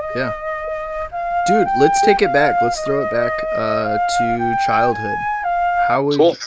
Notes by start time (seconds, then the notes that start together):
0.00 D#5
1.11 F5
1.65 G5
2.22 F5
2.75 D#5
3.83 F5
4.38 G5
4.91 G#5
5.43 F5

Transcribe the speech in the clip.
Yeah, dude, let's take it back. Let's throw it back uh, to childhood. How would Cool.